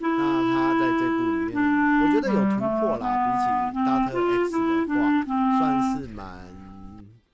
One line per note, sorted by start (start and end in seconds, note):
0.00 1.50 E4
1.52 2.23 D4
2.23 2.59 G3
2.59 2.96 A3
3.00 3.72 B3
3.72 4.09 C4
4.12 4.49 F4
4.49 4.86 E4
4.86 5.24 D4
5.25 6.00 C4